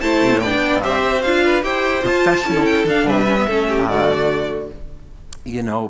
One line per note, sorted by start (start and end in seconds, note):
0.00 0.42 A3
0.00 0.41 E4
0.00 0.41 C5
0.00 0.39 A5
0.39 0.84 B3
0.39 0.82 D4
0.39 0.82 D5
0.39 0.80 G5
0.82 1.25 C4
0.82 1.23 G4
0.82 1.44 C5
0.82 1.22 E5
1.22 1.62 D4
1.22 1.62 F4
1.22 1.62 F5
1.45 1.64 B4
1.62 2.03 E4
1.62 2.02 G4
1.62 2.46 C5
1.62 2.05 G5
2.02 2.42 F4
2.02 2.44 F4
2.02 2.64 A5
2.44 2.85 C#4
2.44 2.86 E4
2.44 3.06 A4
2.64 2.85 G5
2.86 3.05 D4
2.86 3.27 D4
2.86 3.09 F5
3.05 3.46 G3
3.05 3.47 B4
3.05 3.87 E5
3.27 3.37 C#4
3.37 3.47 B3
3.47 3.87 A3
3.47 3.89 C#4
3.47 3.67 A4
3.68 3.88 G4
3.87 4.69 D3
3.87 4.71 A3
3.87 4.71 F#4
3.87 4.69 D5